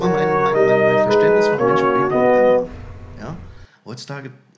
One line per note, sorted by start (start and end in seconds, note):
0.00 0.54 F#3
0.00 0.52 F#4
0.00 1.05 A#4
0.00 0.54 C#5
0.52 1.06 G3
0.52 1.57 D#4
0.52 1.06 D#5
1.06 1.58 G#3
1.06 1.59 G#4
1.06 1.58 B4
1.58 2.10 A#3
1.58 2.11 C#4
1.58 2.64 F#4
1.58 2.10 C#5
2.10 2.63 B3
2.10 2.66 B3
2.10 2.62 D#5